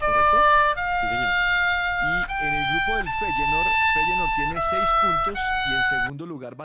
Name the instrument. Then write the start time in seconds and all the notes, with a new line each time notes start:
oboe
0.00 D5
0.76 F5
2.28 G5
3.05 A5
4.55 E5
5.34 F#5